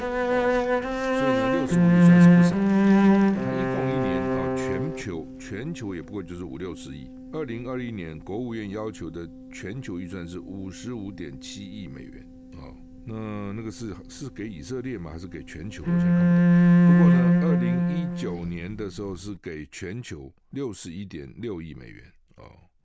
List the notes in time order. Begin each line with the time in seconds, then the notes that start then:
0.00 B3
0.83 C4
1.70 F3
2.51 G3
3.35 C3
5.00 C4
15.86 F3